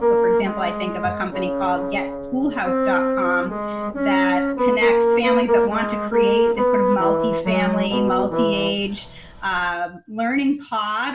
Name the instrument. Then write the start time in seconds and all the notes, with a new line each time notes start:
bassoon
0.00 A#3
0.43 G#3
1.30 C#3
2.63 C4
3.48 G#3
3.93 C#4
4.56 B3
4.79 A#3
5.21 B3
5.47 A#3
5.68 G#3
6.11 A#3
6.55 B3
6.98 E3
7.44 F#3
7.89 B2
8.29 E3